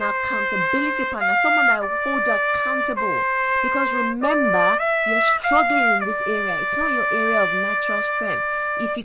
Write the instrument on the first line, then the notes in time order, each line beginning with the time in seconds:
trumpet
0.00 C5
1.19 F5
1.81 D5
2.96 C5
4.21 D5
4.79 E5
5.43 F5
6.00 D5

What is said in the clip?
accountability partner, someone that will hold you accountable. Because remember, you're struggling in this area. It's not your area of natural strength. If you